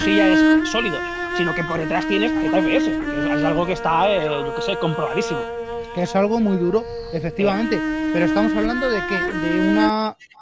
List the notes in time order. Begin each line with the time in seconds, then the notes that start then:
0.00 D#4
0.59 F4
1.81 D#4
3.04 D4
3.61 A#3
7.50 D#4
8.69 F4
9.31 D#4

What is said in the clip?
sí ya es sólido, sino que por detrás tienes ZFS, que es, es algo que está, eh, yo qué sé, comprobadísimo. que es algo muy duro, efectivamente. Pero estamos hablando de que de una